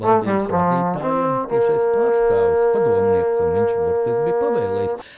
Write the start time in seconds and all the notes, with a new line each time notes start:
0.02 A3
0.24 G3
0.50 F3
1.00 C4
1.48 A#3